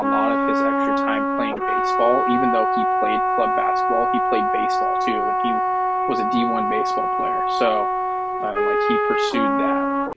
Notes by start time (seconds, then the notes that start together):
0.00 C#4
1.57 F#4
8.55 G#4
9.32 C#4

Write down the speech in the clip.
lot of his extra time playing baseball. Even though he played club basketball, he played baseball too, and he was a D1 baseball player. So, um, like he pursued that.